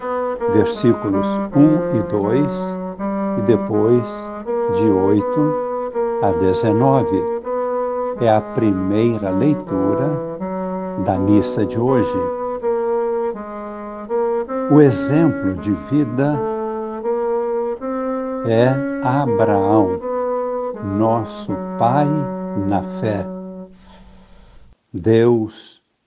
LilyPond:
\new Staff \with { instrumentName = "bassoon" } { \time 4/4 \tempo 4 = 81 b8 ais8 gis8 g8 f4 fis4 | g4 gis4 ais4 b4 | ais2 b4 gis4~ | gis8 fis8 e4 fis4 b,4 |
b4 ais4 gis4 ais8 c'8 | cis'4 gis4 a4 ais4 | c'4 cis'4 ais4 b4 | gis4 fis2. | }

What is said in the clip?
versículos 1 e 2, e depois de 8 a 19. É a primeira leitura da missa de hoje. O exemplo de vida é Abraão, nosso pai na fé. Deus